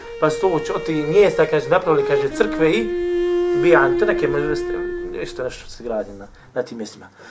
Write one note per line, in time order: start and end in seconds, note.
0.00 1.82 A#4
1.83 2.28 G#4
2.30 2.71 D#4
2.71 5.44 F4